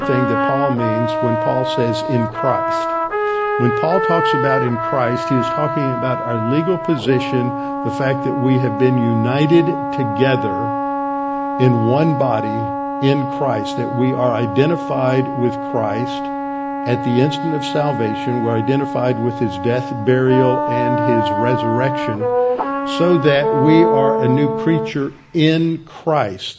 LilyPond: \new Staff \with { instrumentName = "trombone" } { \time 4/4 \tempo 4 = 77 cis'4 dis'2 e'4 | gis'4 a'4 e'2~ | e'4 cis'2.~ | cis'1~ |
cis'1~ | cis'1~ | cis'2 d'2~ | d'8 b8 cis'4 a2 | }